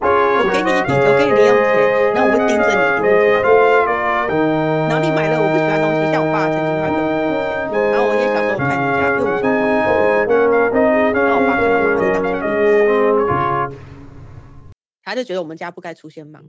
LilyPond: <<
  \new Staff \with { instrumentName = "trumpet" } { \time 4/4 \tempo 4 = 140 cis''4. dis''8 f''4 dis''4~ | dis''4 gis''8 fis''8 f''4 dis''4 | f''4 d''4 g''2~ | g''1~ |
g''2 gis''2 | f''4. fis''8 gis''2 | fis''8 f''8 dis''4 f''2 | dis''8 f''16 fis''16 dis''4.~ dis''16 cis''4~ cis''16 | }
  \new Staff \with { instrumentName = "horn" } { \time 4/4 gis'4 ais'8 c''8 cis''4 c''4~ | c''4 dis''4. cis''8 c''4~ | c''4 ais'2.~ | ais'1~ |
ais'2 c''2 | gis'2. c''4 | ais'4. gis'4. ais'4~ | ais'4 gis'2. | }
  \new Staff \with { instrumentName = "trombone" } { \time 4/4 f'4 fis'4 gis'2~ | gis'1 | f'2 dis'2~ | dis'1~ |
dis'1 | cis'2 dis'2 | cis'4 dis'4 cis'2~ | cis'2 c'4 f'4 | }
  \new Staff \with { instrumentName = "tuba" } { \time 4/4 cis'4 fis4 cis4 gis4~ | gis4 c'4 cis'4 gis4 | a4 ais4 dis2~ | dis1 |
dis'4 cis'4 gis2 | cis4 cis'4 c'4 ais16 gis8. | ais4 c'4 cis'8 c'8 ais8 gis8 | fis4 gis2 cis4 | }
>>